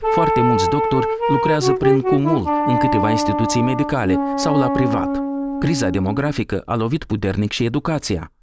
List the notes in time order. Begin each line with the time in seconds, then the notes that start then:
0.02 A4
1.18 A#4
1.58 F#4
1.79 G4
2.00 F#4
2.21 E4
2.41 D4
3.99 C#4